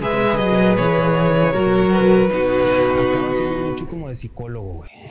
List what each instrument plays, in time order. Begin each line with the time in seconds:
0.00 cello G#3, viola G#4, violin B4 E5
0.37 cello F#3, violin D#5
0.76 cello E3, violin C#5
1.53 cello F#3, viola F#4, violin A#4
1.92 violin B4
2.29 cello B2, viola D#4, violin F#4